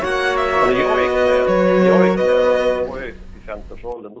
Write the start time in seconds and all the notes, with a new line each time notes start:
0.00 A#3 F#4 C#5 F#5
0.36 E5
0.71 B3 D#5
1.11 B4
1.47 F#3 C#5
1.85 A#4
2.16 B3 B4 D#5